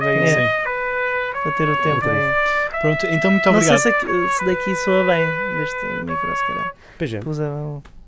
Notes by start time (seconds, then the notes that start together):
0.00 D#5
0.65 B4
1.33 C#5
2.01 D5
2.72 E5
3.70 D5
4.06 C#5
4.39 B4
6.07 C#5